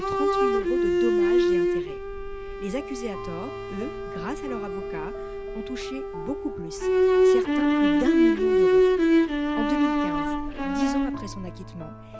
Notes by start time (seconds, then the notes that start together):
0.00 G4
0.64 F4
1.85 G4
6.81 F#4
7.46 D4
8.04 E4
8.37 F#4
8.98 E4
9.28 D4
10.57 C#4